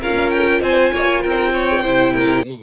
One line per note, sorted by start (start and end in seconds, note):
0.00 0.61 C#4
0.00 1.84 F4
0.00 0.61 A#4
0.00 0.30 F5
0.30 0.61 G5
0.61 0.91 C4
0.61 0.92 C5
0.61 1.22 G#5
0.92 1.24 A#3
0.92 1.21 C#5
1.21 1.84 C4
1.21 1.52 A#4
1.21 2.43 G5
1.53 1.82 C#5
1.82 2.43 C3
1.82 2.43 E4
1.82 2.13 C5
2.13 2.43 A#4